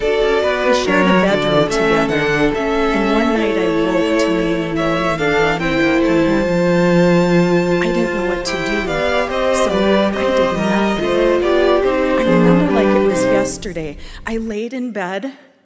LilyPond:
<<
  \new Staff \with { instrumentName = "violin" } { \time 4/4 \tempo 4 = 142 d''2 cis''4 d''4 | e''4 fis''4 e''2 | cis''2.~ cis''16 e''8.~ | e''16 f''4 g''4 a''4.~ a''16~ |
a''1 | g''4 f''4 dis''4 d''4 | dis''2. d''4 | c''2 b'4 c''4 | }
  \new Staff \with { instrumentName = "violin" } { \time 4/4 a'4 b'4 ais'4 a'4~ | a'1~ | a'2.~ a'16 cis''8.~ | cis''16 a'4 c''2~ c''8.~ |
c''1~ | c''4 d''4 c''4 b'4 | c''4 ais'4 c''4 g'4~ | g'4 gis'4 g'2 | }
  \new Staff \with { instrumentName = "viola" } { \time 4/4 fis'1 | cis'4 d'4 cis'2 | e'1~ | e'16 d'4 e'2 f'8.~ |
f'1 | g'1~ | g'2 f'2 | dis'4 d'2 dis'4 | }
  \new Staff \with { instrumentName = "cello" } { \time 4/4 d'8 cis'8 b4 fis4 d4 | a4 d4 a2~ | a1~ | a16 d'4 c'8 ais8 a8 g8 f8.~ |
f2. f'4 | e'4 b4 c'4 g4 | c'4 g4 a4 b4 | c'4 f4 g4 c4 | }
>>